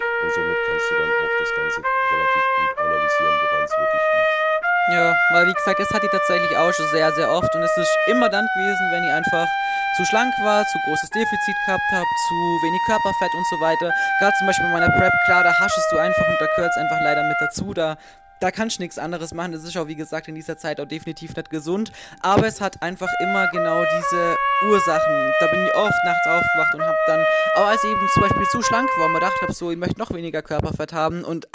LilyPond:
\new Staff \with { instrumentName = "trumpet" } { \time 4/4 \tempo 4 = 65 ais'2 c''4 d''4 | dis''4 f''4 d''2 | dis''4 fis''4 g''2 | gis''4 ais''2 g''4 |
f''4 dis''4 f''4 g''4~ | g''1~ | g''4 f''8 dis''8 cis''4 dis''4 | f''4 dis''4 cis''4 c''4 | }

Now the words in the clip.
Und somit kannst du dann auch das Ganze relativ gut analysieren, woran es wirklich liegt. Ja, weil wie gesagt, es hat die tatsächlich auch schon sehr, sehr oft und es ist immer dann gewesen, wenn ich einfach zu schlank war, zu großes Defizit gehabt habe, zu wenig Körperfett und so weiter. Gerade zum Beispiel bei meiner Prep, klar, da haschest du einfach und da gehört es einfach leider mit dazu, da da kannst du nichts anderes machen. Das ist auch, wie gesagt, in dieser Zeit auch definitiv nicht gesund. Aber es hat einfach immer genau diese Ursachen. Da bin ich oft nachts aufgewacht und habe dann, auch als ich eben zum Beispiel zu schlank war, und mir gedacht habe, so, ich möchte noch weniger Körperfett haben und